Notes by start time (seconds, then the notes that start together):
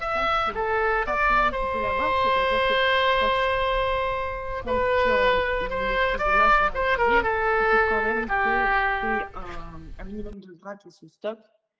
0.00 E5
0.54 A4
1.06 D5
1.51 C5
4.66 B4
5.69 C5
6.18 D5
6.74 C5
6.98 A#4
7.23 A4
8.28 G4